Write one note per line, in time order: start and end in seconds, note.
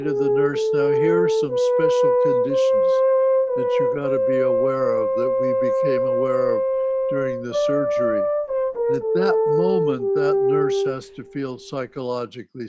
0.00 0.50 G#4
0.52 1.49 A4
1.49 2.48 B4
2.48 3.47 C5
3.47 3.97 B4
4.01 7.50 C5
7.50 8.48 D5
8.48 8.73 C5
8.75 9.00 A#4
9.00 9.97 A4
9.97 10.97 G4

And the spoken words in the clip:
to the nurse, now here are some special conditions that you got to be aware of that we became aware of during the surgery. At that moment, that nurse has to feel psychologically